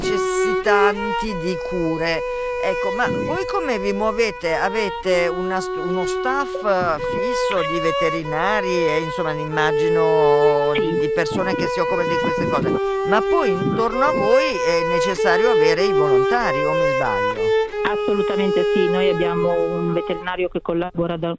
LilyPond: \new Staff \with { instrumentName = "violin" } { \time 4/4 \tempo 4 = 95 fis'4 gis'8 ais'8 b'2~ | b'2. ais'4 | fis'2. b'4 | cis''4 b'2 a'4~ |
a'2 b'2 | g'2 c''4 b'4 | a'4 g'4 c''4 b'8 a'8 | gis'1 | }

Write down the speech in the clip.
necessitanti di cure. Ecco, ma voi come vi muovete? Avete una, uno staff fisso di veterinari e insomma immagino di, di persone che si occupano di queste cose, ma poi intorno a voi è necessario avere i volontari, o mi sbaglio? Assolutamente sì, noi abbiamo un veterinario che collabora da,